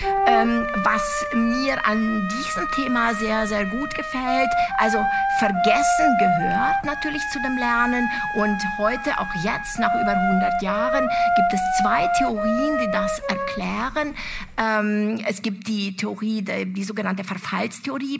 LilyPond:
\new Staff \with { instrumentName = "flute" } { \time 4/4 \tempo 4 = 141 g'4 d''2. | dis''1~ | dis''2 f''4 g''4~ | g''4 f''2 g''4 |
gis''1~ | gis''2. f''4~ | f''4 dis''4 f''4 fis''4 | f''4 dis''2 cis''4 | }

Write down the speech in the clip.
ähm, was mir an diesem Thema sehr, sehr gut gefällt, also Vergessen gehört natürlich zu dem Lernen und heute, auch jetzt, nach über 100 Jahren, gibt es zwei Theorien, die das erklären. Ähm, es gibt die Theorie, die, sogenannte Verfallstheorie.